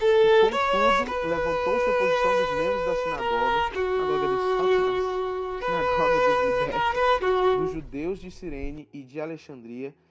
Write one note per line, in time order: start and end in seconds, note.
0.00 0.52 A4
0.52 1.05 C#5
1.07 3.17 B4
3.17 3.71 A#4
3.75 5.61 F#4
5.61 6.68 B4
6.71 6.94 A#4
6.94 7.21 B4
7.21 7.75 F#4